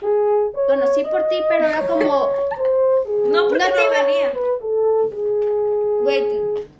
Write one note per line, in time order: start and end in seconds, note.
0.01 0.53 G#4
0.54 1.04 C#5
1.04 1.78 D#5
1.78 2.55 C#5
2.56 3.05 C5
3.05 3.56 G#4
3.60 4.34 C#5
4.34 4.59 B4
4.61 5.11 A4
5.11 6.65 G#4